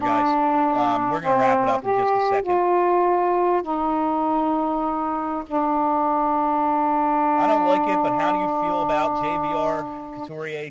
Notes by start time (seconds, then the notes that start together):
0.00 D4
1.21 C4
1.82 G4
2.42 F4
3.62 D#4
5.46 D4